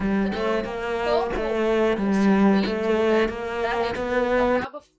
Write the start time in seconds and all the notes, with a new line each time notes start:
0.00 G3
0.34 A3
0.64 A#3
1.36 A3
1.97 G3
2.66 A3
3.28 A#3
3.95 B3